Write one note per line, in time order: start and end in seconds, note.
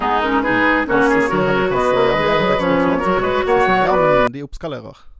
0.00 0.86 G#3
0.00 0.22 B3
0.00 0.42 D#4
0.00 0.21 G#4
0.21 0.44 C#4
0.21 0.41 A#4
0.41 0.85 D#4
0.41 0.86 G#4
0.41 0.84 B4
0.85 1.30 A#3
0.85 1.28 C#4
0.85 1.09 F#4
0.85 1.73 C#5
1.09 1.29 G#4
1.28 1.72 F#3
1.28 2.14 F#4
1.28 1.69 A#4
1.69 1.94 B3
1.69 2.99 B4
1.69 2.59 D#5
1.94 2.13 A#3
2.13 2.35 G#3
2.13 2.58 G#4
2.39 2.59 F#3
2.58 3.02 F3
2.58 3.01 C#4
2.58 3.45 C#5
2.99 3.20 F#3
2.99 4.27 F#4
2.99 3.21 A#4
3.20 3.42 G#3
3.20 3.44 B4
3.46 3.66 A#3
3.46 3.89 C#5
3.46 3.86 F#5
3.66 3.88 F#3
3.86 4.27 B3
3.86 4.27 D5
3.92 4.27 B4